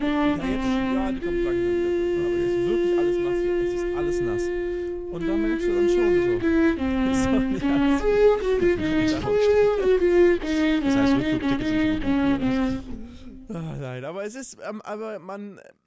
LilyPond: \new Staff \with { instrumentName = "viola" } { \time 4/4 \tempo 4 = 150 d'4 c'2 f'4~ | f'1~ | f'1~ | f'4 e'4 f'2 |
e'4 c'2 cis'4 | gis'4 fis'8 f'8 dis'4 gis'4~ | gis'8 fis'8 f'4 dis'4 cis'4 | dis'8 cis'8 dis'4 cis'4 c'4 | }